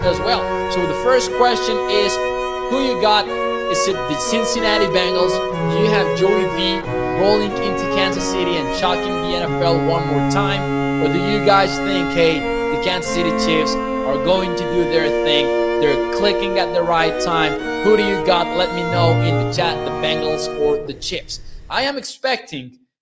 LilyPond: <<
  \new Staff \with { instrumentName = "violin" } { \time 4/4 \tempo 4 = 92 cis''2 dis''2~ | dis''4 cis''4 dis''4 e''8 dis''8~ | dis''8 cis''2 b'4 cis''8~ | cis''8 dis''2 f''4.~ |
f''1~ | f''2 d''2~ | d''2 dis''8 f''8 fis''4 | f''2 dis''2 | }
  \new Staff \with { instrumentName = "saxophone" } { \time 4/4 ais'2 b'2~ | b'4 cis''4 b'2~ | b'4. ais'4 fis'4. | gis'8 ais'4 gis'2~ gis'8~ |
gis'2. ais'4 | c''2 ais'2~ | ais'2 gis'16 fis'16 gis'8 ais'4~ | ais'4. gis'8 fis'2 | }
  \new Staff \with { instrumentName = "viola" } { \time 4/4 fis'1~ | fis'2. e'8 fis'8~ | fis'8 gis'4 fis'8 e'8 dis'4 cis'8~ | cis'4. c'4 cis'4.~ |
cis'1 | c'2 f'2~ | f'2 dis'2~ | dis'4 d'4 ais2 | }
  \new Staff \with { instrumentName = "double bass" } { \time 4/4 fis2 b2~ | b4 ais4 b8 ais8 gis4 | fis8 e4 fis4 b,4 ais8 | gis8 fis4 gis4 cis4.~ |
cis2 cis'4 ais4 | a2 ais2~ | ais2 b4 ais8 gis8 | ais4 ais,4 dis2 | }
>>